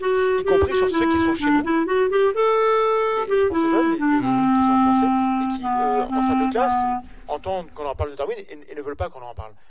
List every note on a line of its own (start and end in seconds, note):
0.00 0.44 F#4
0.44 0.67 G4
0.68 0.90 F#4
0.90 1.37 E4
1.39 1.62 D4
1.63 1.86 E4
1.86 2.09 F#4
2.10 2.33 G4
2.34 3.27 A4
3.28 3.50 G4
3.50 3.97 E4
3.97 4.21 D4
4.21 5.60 C4
5.60 6.07 B3
6.08 6.54 C4
6.54 7.01 B3